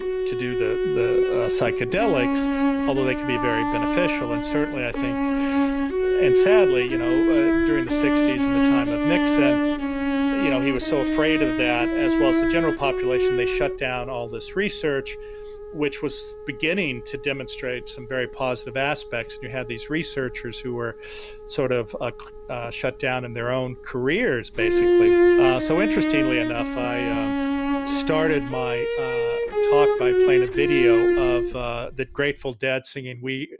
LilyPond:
\new Staff \with { instrumentName = "viola" } { \time 4/4 \tempo 4 = 61 fis'2 cis'4 d'4~ | d'4 cis'4 fis'4 e'4 | d'8 cis'8 d'4 cis'4 dis'4 | e'4 fis'4 gis'2~ |
gis'1~ | gis'1~ | gis'4 f'4 dis'4 cis'4~ | cis'4 ais'4 gis'8 fis'8 f'4 | }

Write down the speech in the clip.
to do the the uh, psychedelics, although they can be very beneficial. And certainly, I think, and sadly, you know, uh, during the '60s and the time of Nixon, you know, he was so afraid of that, as well as the general population, they shut down all this research. Which was beginning to demonstrate some very positive aspects. And you had these researchers who were sort of uh, uh shut down in their own careers, basically. Uh, so, interestingly enough, I um, started my uh, talk by playing a video of uh, the Grateful Dead singing "We